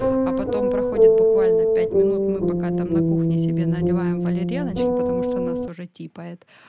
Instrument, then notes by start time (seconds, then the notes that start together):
tuba
0.00 C4
0.47 B3
0.94 A3
1.92 G3
2.41 F3
2.88 E3
3.80 F3
4.76 B3